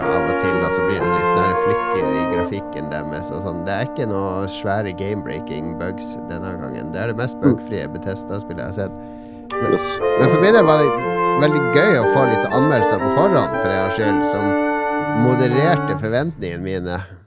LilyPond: <<
  \new Staff \with { instrumentName = "trumpet" } { \time 4/4 \tempo 4 = 120 ais'2 c''4 cis''4 | dis''4 f''2.~ | f''1~ | f''1~ |
f''2. d''4 | dis''4 d''4 c''4 f''4 | g''4 a''4 ais''4 g''4 | fis''1 | }
  \new Staff \with { instrumentName = "horn" } { \time 4/4 f'4 ais'4 a'4 ais'4~ | ais'8 a'8 ais'2.~ | ais'1~ | ais'1~ |
ais'1 | c''4 ais'4 a'2 | ais'4 a'4 g'4 a'4~ | a'1 | }
  \new Staff \with { instrumentName = "trombone" } { \time 4/4 cis'2 f'2 | dis'4 d'2.~ | d'1~ | d'1~ |
d'2. g'4 | f'1 | d'4 c'8 d'8 e'2 | d'2. cis'4 | }
  \new Staff \with { instrumentName = "tuba" } { \time 4/4 ais4 fis4 f4 ais4 | c'4 ais2.~ | ais1~ | ais1~ |
ais1 | a4 ais4 f2 | g4 a8 ais8 c'4 cis'4 | d'2 d2 | }
>>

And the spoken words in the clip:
av og til, og så blir det litt sånne flikker i grafikken deres og sånn. Det er ikke noe svære game-breaking bugs denne gangen. Det er det mest bugfrie Betesta-spillet jeg har sett. men- Yes. Men for min del var det veldig gøy å få litt anmeldelser på forhånd, for en gangs skyld, som modererte forventningene mine.